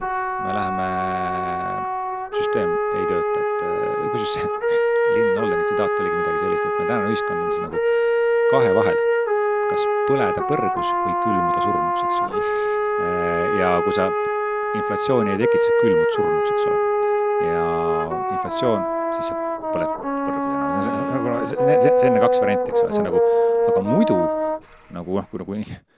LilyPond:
\new Staff \with { instrumentName = "trombone" } { \time 4/4 \tempo 4 = 78 fis'2. gis'4~ | gis'2 ais'4 gis'4~ | gis'2 ais'2 | gis'4. fis'8 f'2 |
gis'1 | ais'4 gis'2~ gis'8 fis'8 | e'4. dis'8 cis'2 | b4. ais16 gis16 ais4 dis'4 | }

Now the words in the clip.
me läheme, noh, süsteem ei tööta, et äh, kusjuures see Lynn Noldeni tsitaat oligi midagi sellist, et meie tänane ühiskond on siis nagu kahe vahel, kas põleda põrgus või külmuda surnuks, eks ole. Mm. ja kui sa inflatsiooni ei tekita, sa külmud surnuks, eks ole. ja inflatsioon, siis sa põled põrgusena, see, see, see, nagu see, see, see on need kaks varianti, eks ole, see nagu, aga muidu nagu noh, kui nagu